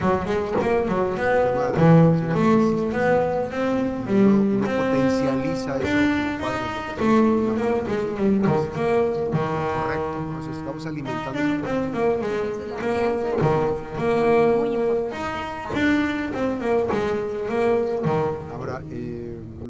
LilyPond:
\new Staff \with { instrumentName = "double bass" } { \time 4/4 \tempo 4 = 103 fis8 gis8 ais8 fis8 b4 e4 | a4 b4 c'4 g4 | c'2 d'4 dis'4 | a4 ais8 gis8 g8 dis8 ais4 |
dis2. dis'8 d'8 | c'8 ais8 gis4 ais4 dis4 | ais2 dis'4 d'4 | c'8 ais8 gis4 ais4 dis4 | }